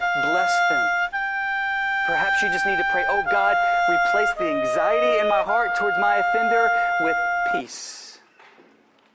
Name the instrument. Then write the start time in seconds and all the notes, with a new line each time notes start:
clarinet
0.00 F5
1.11 G5
3.25 F5
4.35 D#5
5.46 F5